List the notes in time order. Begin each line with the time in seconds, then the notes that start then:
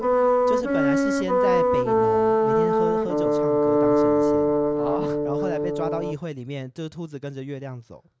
0.00 B3
0.63 C#4
1.27 B3
1.85 A3
3.06 D3